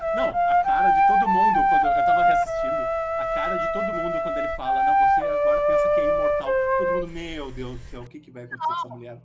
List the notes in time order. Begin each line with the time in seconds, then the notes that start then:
0.00 E5
0.32 F5
0.63 G5
1.25 A5
1.54 G5
1.84 F5
2.45 E5
4.64 G5
5.20 D5
6.45 C5